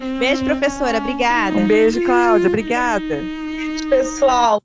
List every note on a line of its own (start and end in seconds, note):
0.00 0.62 C4
0.62 1.26 C#4
1.29 1.93 D#4
1.93 2.56 F4
2.59 4.46 D#4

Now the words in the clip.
Beijo, professora. Obrigada. Um beijo, Cláudia. Obrigada. Beijo, pessoal.